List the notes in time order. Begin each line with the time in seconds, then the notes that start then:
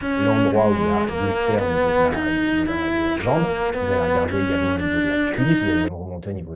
0.01 C#4
0.54 G#3
1.08 A#3
1.58 B3
2.14 D#4
2.66 E4
3.21 A#3
3.73 B3
4.31 C#4
4.79 D4
5.37 D#4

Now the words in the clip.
l'endroit où il y a l'ulcère au niveau de la, de, la, de la jambe. Vous allez regarder également au niveau de la cuisse, vous allez même remonter au niveau